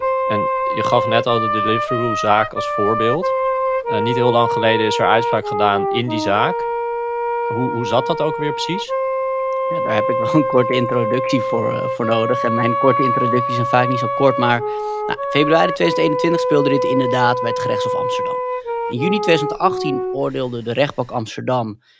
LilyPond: \new Staff \with { instrumentName = "saxophone" } { \time 4/4 \tempo 4 = 95 c''2 d''4 dis''4 | d''4 c''4 ais'2~ | ais'8 gis'8 g'8 dis'8 ais'2~ | ais'2 c''2~ |
c''2. cis''4~ | cis''2. gis'4 | cis''4 b'2.~ | b'4. ais'8 gis'4 fis'4 | }